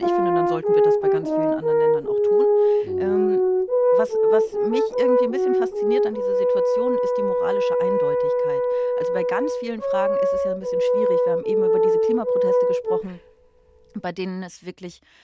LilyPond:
\new Staff \with { instrumentName = "horn" } { \time 4/4 \tempo 4 = 147 f'4. gis'4 g'8 dis'4 | ais'4 gis'2 fis'4~ | fis'4 b'4 a'4 gis'8 a'8 | b'4 fis'4 gis'4 b'4~ |
b'1~ | b'1 | cis''2 b'2 | a'2 b'4. a'8 | }